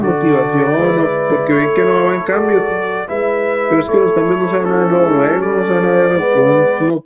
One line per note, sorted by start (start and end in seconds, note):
0.00 0.77 D3
0.00 0.77 F#4
0.00 0.76 A4
0.00 1.50 D5
0.76 1.54 G#3
0.76 2.31 E4
0.76 1.53 B4
1.50 2.32 A3
1.50 2.27 C#5
1.56 3.08 A4
2.31 2.68 G#3
2.31 3.07 F#4
2.31 3.08 D5
2.68 3.07 F#3
3.07 3.86 G#3
3.07 4.59 E4
3.07 3.85 B4
3.07 3.85 E5
3.87 4.99 A3
3.87 4.64 A4
3.87 4.64 C#5
4.59 6.13 C#4
4.59 5.40 E4
4.59 5.41 A4
4.99 5.38 G#3
5.38 6.14 F#3
5.38 6.14 A4
5.38 6.90 D5
6.14 6.90 G#3
6.14 6.90 B3
6.14 6.90 B4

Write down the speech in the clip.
motivación, o porque ven que no van cambios. Pero es que los cambios no se van a ver luego, luego, no se van a ver por un- unos